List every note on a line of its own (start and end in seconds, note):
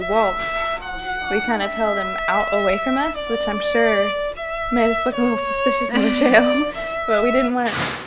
0.00 0.79 E5
0.81 1.60 F#5
1.60 3.15 E5
3.15 4.33 D5
4.36 5.12 E5
5.12 5.91 C#5
5.94 6.72 D5
6.74 7.51 E5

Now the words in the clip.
walked we kind of held him out away from us which i'm sure made us look a little suspicious on the trail but we didn't want